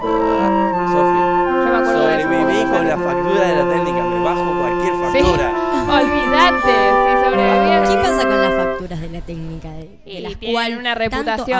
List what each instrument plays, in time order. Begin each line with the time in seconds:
0.00 bassoon A3, clarinet E4, oboe C5, flute B5
0.19 flute A#5
0.38 bassoon G3
0.71 bassoon F3, clarinet F4, flute A5
1.45 bassoon C4, flute G5
2.19 bassoon C3, clarinet E4
2.93 bassoon F3, clarinet F4, flute A5
5.14 bassoon F4
5.51 bassoon E4
5.85 bassoon D4, oboe D5
6.24 bassoon C4
6.60 bassoon B3, clarinet G4, flute G5
7.31 bassoon G3, oboe C5, flute F5
7.72 oboe B4
8.02 bassoon C4, flute E5
8.08 oboe C5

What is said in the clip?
Toda. Sofi, Yo me acuerdo de eso. sobreviví eso con la factura de la técnica, me bajo cualquier Sí. factura. Olvídate, si sobrevivía. bajo. ¿Qué pasa con las facturas de la técnica? De, de las cuales una tanto reputación.